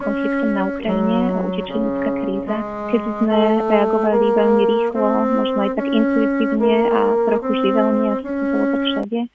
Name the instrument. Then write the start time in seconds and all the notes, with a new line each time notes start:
bassoon
0.00 C#4
0.87 F#3
1.67 C#3
2.46 G#3
3.28 A3
4.10 A#3
4.93 C4
5.76 C#4
6.59 A#3
7.40 C4
8.22 C#4